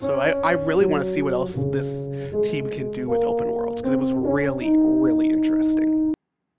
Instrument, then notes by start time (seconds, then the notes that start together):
tuba
0.01 C#4
0.77 F#3
1.56 C#3
2.31 G#3
3.08 A#3
3.83 C4
4.24 C#4
4.60 D#4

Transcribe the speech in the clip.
So I, I really want to see what else this team can do with open worlds because it was really, really interesting.